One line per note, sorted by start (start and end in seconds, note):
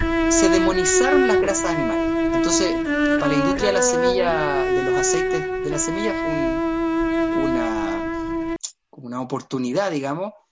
0.00 0.70 E4
0.71 1.43 F#4
1.46 2.85 E4
2.85 3.19 D4
3.19 3.55 C#4
3.59 4.28 B3
4.28 5.71 F#4
5.71 8.56 E4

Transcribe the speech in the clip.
se demonizaron las grasas animales. Entonces, para la industria de la semilla, de los aceites de la semilla, fue una, una oportunidad, digamos,